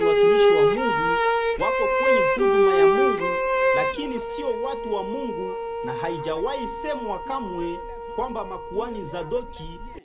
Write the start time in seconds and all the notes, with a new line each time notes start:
0.00 G#4
0.76 A#4
1.60 C5
2.38 G4
3.19 C5
3.95 A#4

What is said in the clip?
watumishi wa Mungu, wako kwenye huduma ya Mungu, lakini sio watu wa Mungu, na haijawahi semwa kamwe kwamba makuani Zadoki,